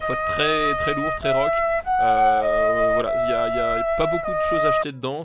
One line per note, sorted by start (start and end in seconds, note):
0.00 1.21 D#5
1.21 1.82 E5
1.83 2.41 F#5
2.41 3.02 D#5
3.04 4.23 E5
4.23 4.83 D#5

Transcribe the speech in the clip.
fois très, très lourd, très rock. Euh, voilà, il y a, y a pas beaucoup de choses achetées dedans.